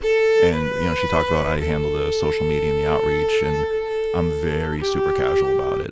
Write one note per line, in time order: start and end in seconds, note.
0.02 0.51 A4
0.51 1.57 B4
1.60 4.78 A4
4.80 5.85 G4